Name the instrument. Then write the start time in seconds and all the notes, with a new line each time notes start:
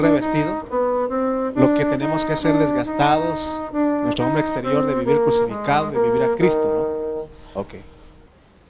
bassoon
0.00 D4
0.20 D#4
0.70 B3
1.08 C4
1.54 D4
1.99 D#4
2.42 D4
2.85 D#4
3.72 D4
4.18 D#4
4.62 C4
5.04 A#3
5.48 G#3
5.93 A#3
6.39 D#3